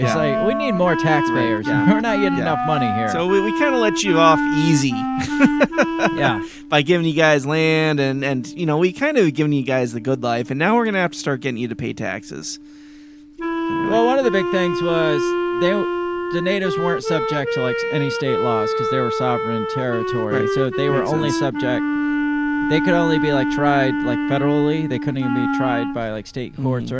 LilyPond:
\new Staff \with { instrumentName = "clarinet" } { \time 4/4 \tempo 4 = 74 a4 e'4 d'8 cis'8 b4 | e'4 d'4 c'8 d'8 e'4 | d'1~ | d'1~ |
d'8 e'4 f'2~ f'8~ | f'8 g'8 a'8 ais'4 a'4.~ | a'8 fis'8 g'8 fis'8 e'8 d'4.~ | d'2. cis'4 | }